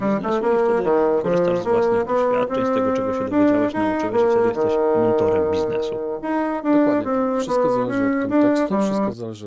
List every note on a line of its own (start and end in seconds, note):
0.00 0.20 G3
0.22 0.41 A3
0.41 0.83 A#3
0.83 1.23 D#3
1.23 1.64 F3
1.64 2.05 A#3
2.05 2.47 B3
2.48 3.30 C4
3.30 3.71 D4
3.72 4.12 D#4
4.12 4.53 A#3
4.54 6.19 D#3
6.22 6.63 D#4
6.63 7.04 D4
7.04 7.45 C4
7.47 7.86 B3
7.86 8.28 C#4
8.29 8.69 D4
8.69 9.11 G3